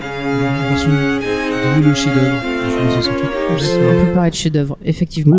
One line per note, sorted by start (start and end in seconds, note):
0.00 0.61 C#3
0.00 1.23 C#4
0.00 2.41 G#4
0.00 0.89 F5
0.61 1.22 C#4
0.89 1.19 F#5
1.20 1.82 C4
1.20 1.82 D#4
1.20 1.50 G#5
1.50 1.81 F#5
1.82 2.41 C#4
1.82 2.43 C#4
1.82 2.73 F5
2.41 3.04 A3
2.41 3.02 C4
2.41 3.32 F4
2.73 3.03 D#5
3.02 3.65 A#3
3.02 3.33 C#4
3.02 3.62 C#5
3.33 3.60 D#4
3.33 3.61 G4
3.60 4.26 F3
3.60 4.20 F4
3.60 4.22 A4
3.60 4.23 C5